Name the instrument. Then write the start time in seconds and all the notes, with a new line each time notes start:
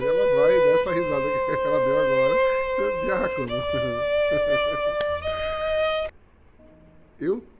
violin
0.00 B4
0.86 C5
3.49 D5
5.21 D#5